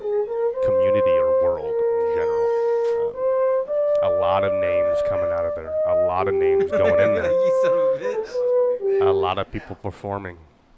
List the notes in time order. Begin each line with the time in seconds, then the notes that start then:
0.00 G#4
0.27 A#4
0.53 C5
1.58 A#4
3.13 C5
3.67 D5
5.64 D#5
6.17 G4
6.69 D5
7.20 C5
8.01 B4
8.13 A4
8.31 B4
8.79 G4